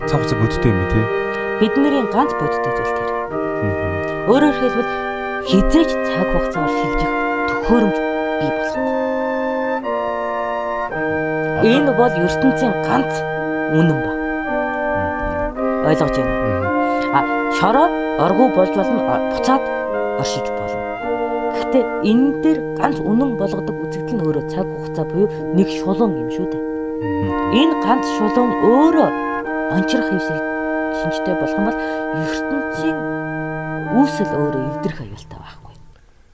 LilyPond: <<
  \new Staff \with { instrumentName = "trumpet" } { \time 4/4 \tempo 4 = 55 dis''2 d''4 dis''4 | g''4 dis''4 f''4 g''4 | a''4 ais''4 g''2~ | g''2~ g''16 dis''4 f''8.~ |
f''16 g''2 f''4.~ f''16~ | f''16 g''2.~ g''8.~ | g''8. ais''4.~ ais''16 gis''8 g''4~ | g''1 | }
  \new Staff \with { instrumentName = "horn" } { \time 4/4 ais'1 | d''4 c''4 ais'2 | c''4 d''4 ais'2~ | ais'4~ ais'16 d''4 c''4. ais'16~ |
ais'4~ ais'16 c''2 ais'8.~ | ais'1~ | ais'1~ | ais'1 | }
  \new Staff \with { instrumentName = "trombone" } { \time 4/4 g'2 f'4 g'4~ | g'2 f'4 dis'4~ | dis'4 f'4 dis'2~ | dis'4~ dis'16 d'4 g'4 f'8.~ |
f'16 dis'2. d'8.~ | d'16 dis'2.~ dis'8.~ | dis'4 f'2 dis'4~ | dis'2. d'4 | }
  \new Staff \with { instrumentName = "tuba" } { \time 4/4 dis8 f8 g8 gis8 ais4 dis4 | b4 c'4 d'4 dis'4 | c'4 ais4 dis2~ | dis16 dis'4 b4 c'4 d'8.~ |
d'16 dis'8 d'8 c'8 ais8 gis4 ais8.~ | ais16 dis2. dis'8.~ | dis'8. d'2~ d'16 dis'4~ | dis'2 dis2 | }
>>